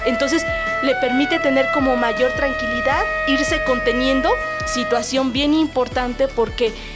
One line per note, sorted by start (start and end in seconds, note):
0.00 0.90 E5
0.90 1.36 F#5
1.36 1.81 E5
1.81 5.04 D#5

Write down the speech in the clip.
Entonces le permite tener como mayor tranquilidad, irse conteniendo, situación bien importante porque